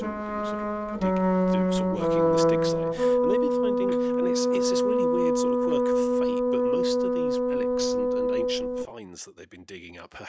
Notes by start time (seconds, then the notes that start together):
0.00 G#3
1.00 F#3
1.97 E3
2.95 B3